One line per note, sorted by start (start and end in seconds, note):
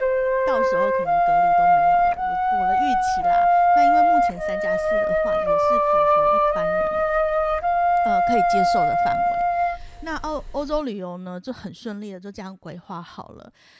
0.00 1.05 C5
1.05 2.14 F5
2.15 3.22 F#5
3.22 4.31 F5
4.36 5.45 D#5
5.45 6.52 D5
6.52 7.61 D#5
7.61 9.79 F5